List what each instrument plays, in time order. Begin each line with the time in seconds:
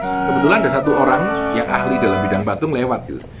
0.00 bassoon F#3, clarinet C#4, oboe A#4, flute F#5
0.43 flute E5
0.82 bassoon B3, clarinet D4, oboe F#4, flute D5
1.23 bassoon A3, clarinet C#4
1.64 bassoon G3, clarinet B3, oboe B4, flute E5